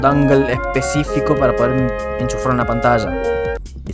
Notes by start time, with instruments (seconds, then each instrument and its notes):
0.00 tuba C4, trombone D#4, horn D#5, trumpet G#5
0.52 tuba C#4, trombone F4, horn C#5, trumpet F5
0.80 trombone F#4
1.03 tuba G#3, trombone G#4, horn C5, trumpet D#5
2.58 tuba C#4, horn C#5, trumpet F5
3.05 tuba C4, trombone A#4, trumpet G5
3.22 tuba A#3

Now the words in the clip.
dangle específico para poder en- enchufar una pantalla. Y